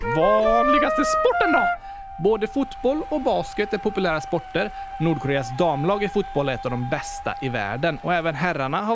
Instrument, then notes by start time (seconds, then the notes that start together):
flute
0.01 A#4
0.20 C5
0.43 D5
0.84 D#5
1.31 F5
1.75 G5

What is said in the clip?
Vanligaste sporten då? Både fotboll och basket är populära sporter. Nordkoreas damlag i fotboll är ett av de bästa i världen och även herrarna har